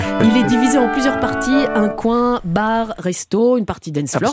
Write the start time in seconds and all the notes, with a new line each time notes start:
0.00 G3 D4 B4 E5
0.25 F#5
0.39 G5
0.48 A3 A4 F#5
0.76 G4
0.96 A2 C#4 E5
1.22 F#4
1.49 D3 A3 D5